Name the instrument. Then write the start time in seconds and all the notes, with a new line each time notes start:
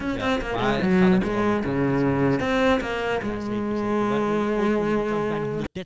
cello
0.00 C#4
0.20 C4
0.41 A#3
0.59 G#3
0.81 F#3
1.23 G#3
1.64 C#3
2.40 C4
2.80 A#3
3.22 G#3